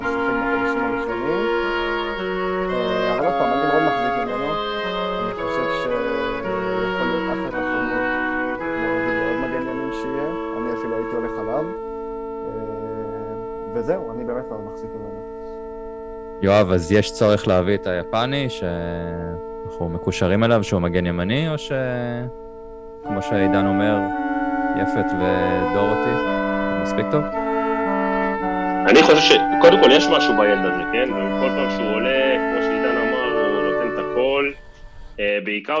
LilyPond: <<
  \new Staff \with { instrumentName = "flute" } { \time 4/4 \tempo 4 = 56 ais'4 cis''4. dis''8 f''4 | dis''4 cis''2 b'4~ | b'4 cis''2 e''4~ | e''1~ |
e''1~ | e''4. fis''2~ fis''8~ | fis''8 e''2 fis''8 g''4 | fis''4 e''2 d''4 | }
  \new Staff \with { instrumentName = "oboe" } { \time 4/4 f'4 ais'4. c''8 cis''4 | c''4 cis''8 b'8 ais'4 fis'4 | gis'4 a'2.~ | a'1~ |
a'1~ | a'2.~ a'8 b'8~ | b'4. a'4. g'8 a'8 | fis'4 b'4 a'2 | }
  \new Staff \with { instrumentName = "clarinet" } { \time 4/4 cis'4 f'4 fis'4 gis'4~ | gis'2 fis'8 e'8 dis'4 | e'2. cis'4~ | cis'1~ |
cis'1~ | cis'4. d'2~ d'8~ | d'4. cis'4 d'4.~ | d'2 cis'4 fis'4 | }
  \new Staff \with { instrumentName = "bassoon" } { \time 4/4 ais4. gis8 fis4 cis4 | gis8 fis8 e8 cis8 fis4 b,4 | e4 a2.~ | a1~ |
a1~ | a4. d'4 cis'4 b8 | a8 g4 a8 g8 fis8 e8 d8~ | d4 g4 a4 d4 | }
>>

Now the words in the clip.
לשחק בחודשים הראשונים. אבל עוד פעם, אני מאוד מחזיק ממנו. אני חושב שהוא יכול להיות אחלה תחרות, בוא נגיד לעוד מגן ימין שיהיה, אני אפילו הייתי הולך עליו. וזהו, אני באמת מאוד מחזיק ממנו. יואב, אז יש צורך להביא את היפני, שאנחנו מקושרים אליו, שהוא מגן ימני, או שכמו שעידן אומר, יפת ודורותי, זה מספיק טוב? אני חושב שקודם כל יש משהו בילד הזה, כן? והוא כל פעם שהוא עולה, כמו שעידן אמר, הוא נותן את הכל, אה, בעיקר